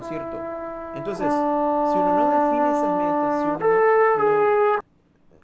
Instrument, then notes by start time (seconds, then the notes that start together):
trombone
0.00 E4
1.19 D4
3.59 A4
4.18 G#4